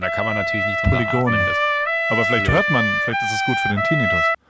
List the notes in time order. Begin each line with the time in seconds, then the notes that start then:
0.01 E5
1.26 D5
1.86 E5
2.47 D5
3.12 G5
3.76 E5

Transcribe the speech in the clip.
Da kann man natürlich nicht drunter Polygon. atmen. Das Aber vielleicht blöd. hört man, vielleicht ist es gut für den Tinnitus.